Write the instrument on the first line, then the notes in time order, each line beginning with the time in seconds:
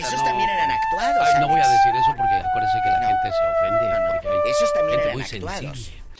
flute
0.00 A5
1.00 F5
1.46 G5
1.90 A5
2.17 G5
2.41 F#5
3.29 E5
4.24 D5